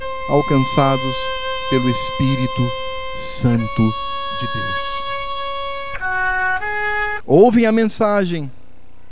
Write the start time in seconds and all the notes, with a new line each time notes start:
0.00 C5
3.57 C#5
5.99 F#4
6.60 G#4